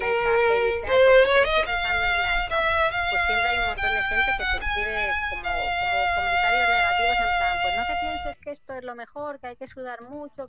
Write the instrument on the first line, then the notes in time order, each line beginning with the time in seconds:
violin
0.00 A#4
0.87 C5
1.25 C#5
1.44 D#5
1.66 F5
2.49 E5
2.91 F5
3.77 G5
4.38 F#5
4.61 G#5
5.43 F5